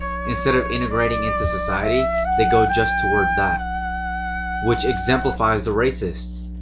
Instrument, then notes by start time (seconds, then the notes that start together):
flute
0.00 C#5
0.89 D5
1.81 E5
2.24 F#5
2.68 G5
3.57 F#5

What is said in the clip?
Instead of integrating into society, they go just towards that, which exemplifies the racists.